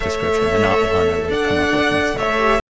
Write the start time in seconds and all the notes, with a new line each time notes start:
0.00 A3 A4 C#5 E5
1.28 D4 D5 F#5
2.17 A3 C#5 E5
2.38 G4